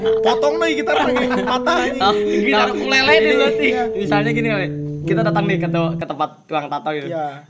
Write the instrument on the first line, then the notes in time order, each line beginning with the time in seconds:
tuba
0.00 A3
1.03 B3
2.00 G#3
3.05 A3
4.04 D3
5.03 E3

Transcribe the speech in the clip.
Potong nih gitar lagi patah anjing. Gitar ukulele Jadi, dulu, Ti. Iya. misalnya gini kali kita datang nih ke, ke tempat tukang tato gitu Iya.